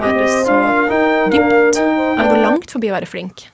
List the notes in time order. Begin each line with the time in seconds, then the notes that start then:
0.00 C4 G4 C5 D#5
0.44 D4 F4 F5
0.65 A#4
0.88 D#4 G5
1.30 A#3 D4 F5
1.74 D#4 G5
1.96 C5
2.18 B3 D4 D5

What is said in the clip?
være så dypt. Det går langt forbi å være flink.